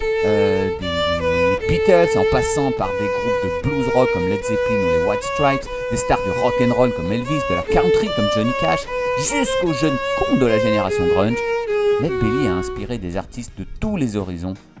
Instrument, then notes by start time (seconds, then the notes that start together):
violin
0.00 A4
0.81 D5
1.19 B4
1.59 A4
2.82 B4
3.63 A#4
4.41 B4
5.21 C#5
5.66 B4
7.24 C#5
7.67 A4
8.06 D5
8.43 C#5
8.86 B4
9.27 A#4
9.45 C5
9.66 C#5
10.46 C5
10.87 G#4
11.28 A#4
11.66 G#4
12.07 F#4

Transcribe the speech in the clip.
euh, les Beatles, en passant par des groupes de blues rock comme Led Zeppelin ou les White Stripes, des stars du rock and roll comme Elvis, de la country comme Johnny Cash, jusqu'aux jeunes cons de la génération grunge, Led Belly a inspiré des artistes de tous les horizons,